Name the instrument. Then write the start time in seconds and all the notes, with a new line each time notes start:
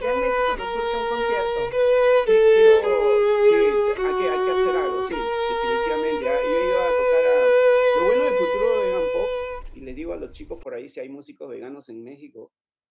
violin
0.00 B4
0.58 A#4
1.71 B4
2.26 A4
2.83 G#4
3.97 F#4
5.11 A#4
6.22 B4